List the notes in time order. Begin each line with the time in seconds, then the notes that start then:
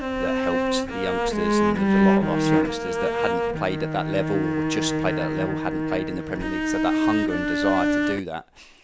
0.00 C4
0.89 A#3
1.32 G#3
1.77 G3
2.21 D#3
2.66 A#3
3.54 D#3
6.41 D#4
7.29 D4